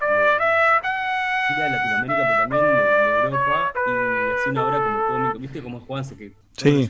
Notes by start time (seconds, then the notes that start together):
0.00 D5
0.39 E5
0.83 F#5
2.07 E5
2.51 D5
3.31 C#5
3.75 B4
4.55 A4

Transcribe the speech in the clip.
de- pila de Latinoamérica, pero también de, de Europa, y hacía una obra como cómico, viste como Juanse, que Sí.